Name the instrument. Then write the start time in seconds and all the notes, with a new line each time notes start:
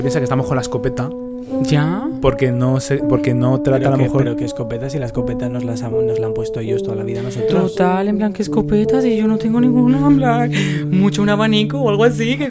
tuba
0.00 B3
1.49 C4
2.23 C#4
2.98 D4
4.43 C#4
5.15 B3
5.89 A3
6.66 G3
7.37 A3
7.75 G3
8.10 F#3
8.44 D3
8.83 A3
9.56 D3